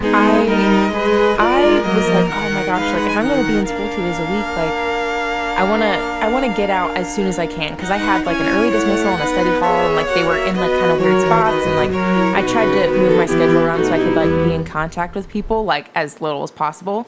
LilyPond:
<<
  \new Staff \with { instrumentName = "violin" } { \time 4/4 \tempo 4 = 131 gis'4 dis''2 d''4 | dis''4 fis''4 f''8 fis''16 gis''16 fis''4 | f''1~ | f''1~ |
f''4 fis''4 gis''4 fis''4~ | fis''4 e''4 fis''8 e''8 dis''4 | cis''4 dis''4 cis''4 b'4~ | b'8 a'8 g'4 fis'8 e'4. | }
  \new Staff \with { instrumentName = "violin" } { \time 4/4 dis'4 ais'4 b'4 ais'4~ | ais'2 b'4 ais'4~ | ais'1~ | ais'1~ |
ais'4. b'8 cis''2 | b'4 cis''2 b'4 | ais'4 b'4 ais'4 fis'4 | b4 e'4 dis'4 b4 | }
  \new Staff \with { instrumentName = "viola" } { \time 4/4 b4 dis'4 gis'4 f'4 | ais4 dis'2. | d'1~ | d'1~ |
d'4 dis'4 e'2 | dis'4 gis'4 fis'2~ | fis'2~ fis'8 e'8 dis'4 | fis'4 b4 a8 g4. | }
  \new Staff \with { instrumentName = "cello" } { \time 4/4 gis4 g4 gis4 ais8 gis8 | fis8 f8 dis4 gis4 dis4 | ais1~ | ais1~ |
ais4 dis'4 cis'4 a4 | b2 ais4 b4 | fis8 e8 dis8 b,8 fis4 b,8 cis8 | dis4 e4 b,4 e,4 | }
>>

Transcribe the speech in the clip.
I I was like, oh my gosh, like if I'm gonna be in school two days a week, like I wanna I wanna get out as soon as I can because I had like an early dismissal and a study hall and like they were in like kind of weird spots and like mm-hmm. I tried to move my schedule around so I could like be in contact with people like as little as possible.